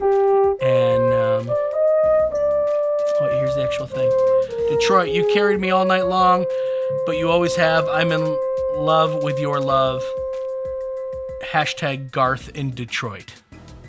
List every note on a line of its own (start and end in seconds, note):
0.00 0.58 G4
0.59 1.45 C5
1.47 1.73 D5
1.73 2.31 D#5
2.31 3.89 D5
3.90 4.48 C5
4.48 5.01 A#4
5.01 5.59 G#4
5.61 6.18 C#5
6.18 12.09 C5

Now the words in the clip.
And um, oh, here's the actual thing. Detroit, you carried me all night long, but you always have. I'm in love with your love. Hashtag Garth in Detroit.